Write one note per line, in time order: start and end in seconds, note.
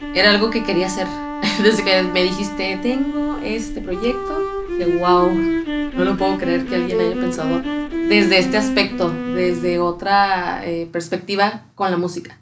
0.00 3.92 D4
3.92 4.66 G4
4.68 5.18 F4
5.18 5.65 E4
5.65 5.90 D4
5.92 6.17 C4
6.19 6.40 D4
6.40 6.65 C4
6.67 6.90 B3
6.90 7.12 A3
7.12 7.37 B3
7.40 7.63 C4
7.63 7.88 D4
7.91 8.37 E4
8.37 8.86 C4
8.89 9.88 B3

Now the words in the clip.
Era algo que quería hacer. Desde que me dijiste, tengo este proyecto, dije, wow, no lo puedo creer que alguien haya pensado desde este aspecto, desde otra eh, perspectiva con la música.